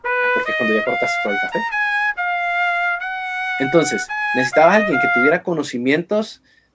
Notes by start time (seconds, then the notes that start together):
0.04 B4
0.45 D#5
0.86 F5
1.28 F#5
1.51 A#5
1.71 G#5
2.16 F5
3.00 F#5
4.08 G#5
4.51 F5
4.70 D#5
4.92 F5